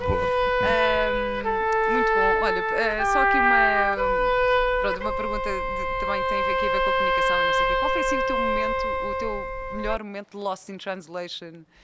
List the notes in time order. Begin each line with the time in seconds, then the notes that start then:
0.00 B4
1.44 A4
2.97 G4
3.96 B4
4.99 C5